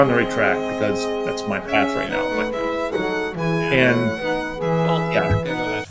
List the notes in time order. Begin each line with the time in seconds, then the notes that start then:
0.00 G#3 C4 G#4 D#5
1.65 C#4 E5
2.08 B3 D#4 B4 F#5
2.30 A3
2.50 G#3 E4 E5
2.91 F#3 D#4 A4 F#5
3.33 E3 E4 G#4 G#5
3.77 A3 C#5 F#5
4.18 B3 D#4 B4
4.57 E3 G#4 E5
5.44 B3 D#4 F#5
5.63 A4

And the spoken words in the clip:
on the right track because that's my path right Yeah. now. But Yeah. Yeah. and well, yeah. Yeah. Go ahead.